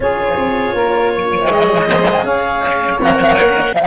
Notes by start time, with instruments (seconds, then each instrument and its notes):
0.00 tuba C#4, cello F4, saxophone G#4, clarinet C#5
0.37 tuba C4
0.73 tuba A#3, saxophone A#4
1.13 saxophone C#5
1.48 tuba G#3, cello G#4, clarinet D#5
1.88 saxophone C5
2.23 tuba C#4, saxophone C#5, clarinet F5
2.99 tuba C4, cello A#4, clarinet F#5
3.38 tuba A#3